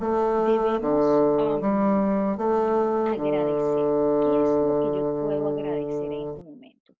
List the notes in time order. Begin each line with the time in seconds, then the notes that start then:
0.00 A3
0.80 D3
1.60 G3
2.37 A3
3.15 D3